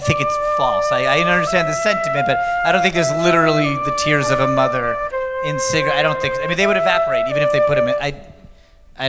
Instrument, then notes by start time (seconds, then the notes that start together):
flute
0.00 D5
1.46 E5
2.16 F5
2.93 E5
3.63 D5
5.11 C5
6.58 E5
7.29 D5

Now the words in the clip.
think it's false. I, I understand the sentiment, but I don't think there's literally the tears of a mother in cigarette. I don't think. I mean, they would evaporate even if they put them in. I, I,